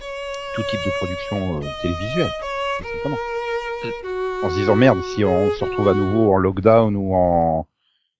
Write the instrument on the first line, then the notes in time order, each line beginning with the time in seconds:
violin
0.00 C#5
1.62 D#5
2.41 C#5
2.83 A#4
4.03 F#4
5.23 G#4
5.60 F#4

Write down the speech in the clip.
tout type de production euh, télévisuelle, tout simplement. Mm. En se disant, merde, si on se retrouve à nouveau en lockdown ou en